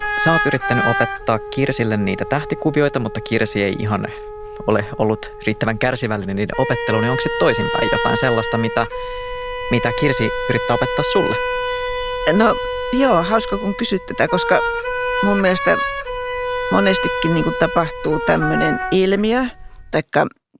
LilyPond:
\new Staff \with { instrumentName = "oboe" } { \time 4/4 \tempo 4 = 101 gis'4 g'4 gis'2~ | gis'1~ | gis'2. ais'4~ | ais'2. b'4~ |
b'1~ | b'1 | ais'4 b'4 cis''4 b'4~ | b'2~ b'8 ais'8 fis'4 | }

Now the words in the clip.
sä oot yrittänyt opettaa Kirsille niitä tähtikuvioita, mutta Kirsi ei ihan ole ollut riittävän kärsivällinen niiden opetteluun, niin onko sitten toisinpäin jotain sellaista, mitä, mitä Kirsi yrittää opettaa sulle? No joo, hauska kun kysyt tätä, koska mun mielestä monestikin niin kuin tapahtuu tämmöinen ilmiö, taikka